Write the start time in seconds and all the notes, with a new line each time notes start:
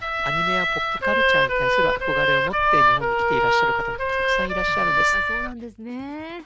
0.00 E5
1.01 C5
1.48 B4
2.00 C5
2.52 D5
3.00 A#4
3.98 C5
4.48 D5